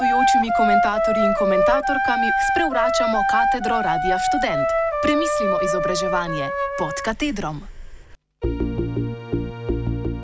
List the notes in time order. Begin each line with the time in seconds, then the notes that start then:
0.00 G5
0.46 F5
0.92 E5
1.37 D5
1.82 G5
2.70 E5
3.13 G5
3.59 F#5
4.47 E5
4.91 D5
6.24 C#5